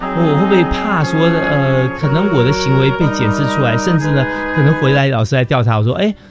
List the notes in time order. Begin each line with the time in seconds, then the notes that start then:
0.00 F#3 C4 D#4 G#4
0.98 F3 C#4 G#4 C#5
2.00 F#3 F#4 A#4
2.99 G3 D#4 D#5
3.99 G#3 G#4 B4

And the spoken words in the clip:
我会不会怕说，呃，可能我的行为被检视出来，甚至呢，可能回来老师来调查，我说，哎。